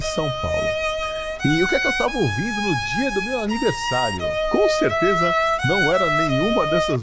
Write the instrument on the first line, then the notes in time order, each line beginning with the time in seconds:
violin
0.01 D#5
1.39 F#5
2.07 G#5
3.49 A#5
4.19 D#5
4.88 E5
5.58 F#5
5.93 E5
6.28 D#5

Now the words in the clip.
São Paulo. E o que é que eu estava ouvindo no dia do meu aniversário? Com certeza não era nenhuma dessas